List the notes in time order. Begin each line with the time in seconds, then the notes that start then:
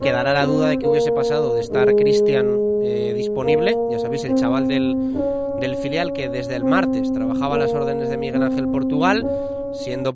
0.00 C#4
0.42 C4
0.83 A#3
1.70 G#3
3.43 A#3
4.27 C4
5.15 C#4
6.61 C4
7.50 A#3
8.33 C4
9.21 C#4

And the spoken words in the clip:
quedará la duda de que hubiese pasado de estar Cristian eh, disponible, ya sabéis, el chaval del, del filial que desde el martes trabajaba a las órdenes de Miguel Ángel Portugal, siendo